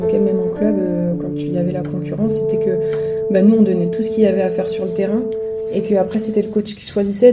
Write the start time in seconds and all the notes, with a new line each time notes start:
0.00 A3
0.55 D4
1.09 D3
2.21 A3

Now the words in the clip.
lequel, même en club, euh, quand il y avait la concurrence, c'était que bah, nous, on donnait tout ce qu'il y avait à faire sur le terrain, et qu'après, c'était le coach qui choisissait.